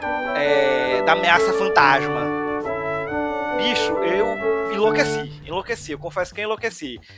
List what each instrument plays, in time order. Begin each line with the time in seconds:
0.00 tuba B3, trombone D4, horn B4, trumpet G5
0.25 trombone E4, horn C#5
0.43 tuba A3, trombone D4, horn D5, trumpet F#5
0.86 tuba G3, horn B4, trumpet E5
1.31 tuba A3, trombone C#4, horn A4
1.53 trumpet D5
1.76 tuba D3, trombone F#4
2.18 tuba D4
2.64 tuba C#4, trombone E4, trumpet E5
3.06 tuba D4, trombone D4, trumpet F#5
3.27 tuba C#4
3.51 tuba B3, horn B4
3.74 tuba A3
3.95 tuba G3, trumpet E5
4.38 tuba A3, trombone C#4, horn A4
4.82 tuba D3, trombone A3, trumpet F#5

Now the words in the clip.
é, da ameaça fantasma. Bicho, eu enlouqueci, enlouqueci, eu confesso que eu enlouqueci.